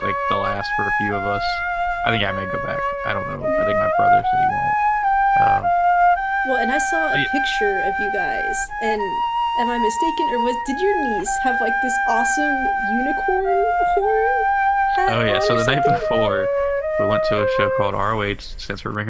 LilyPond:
\new Staff \with { instrumentName = "flute" } { \time 4/4 \tempo 4 = 107 cis''4 gis''4 f''2 | cis''2 dis''4 f''8 fis''8 | gis''4 g''4 f''4 g''4~ | g''2.~ g''8 gis''8 |
ais''2. gis''4 | g''1 | f''4 g''2 dis''4 | f''8 dis''8 cis''4 dis''4 c''4 | }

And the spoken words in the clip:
like the last for a few of us. I think I may go back. I don't know. Yeah. I think my brother said he won't. Uh, well, and I saw a yeah. picture of you guys, and am I mistaken, or was did your niece have like this awesome unicorn horn? oh yeah. So the night before, we went to a show called ROH, stands for Ring